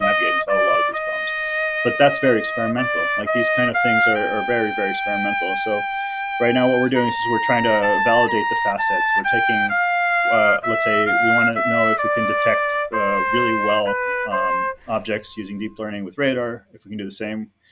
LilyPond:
\new Staff \with { instrumentName = "trumpet" } { \time 4/4 \tempo 4 = 130 dis''4 d''4 dis''2~ | dis''2 d''4 dis''4 | f''4 g''2.~ | g''2. ais''4~ |
ais''4 a''4 ais''4 a''4 | g''4 f''2 e''4 | f''4 e''4 d''2 | c''2 b'4 c''4 | }